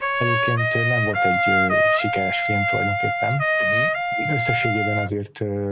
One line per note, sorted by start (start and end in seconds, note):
0.00 0.57 C#5
0.57 1.13 D#5
1.13 1.69 F5
1.69 1.98 D#5
1.98 3.39 F5
3.39 3.94 D#5
3.94 5.07 F5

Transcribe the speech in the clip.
Egyébként nem volt egy sikeres film tulajdonképpen. Uh-huh. Összességében azért,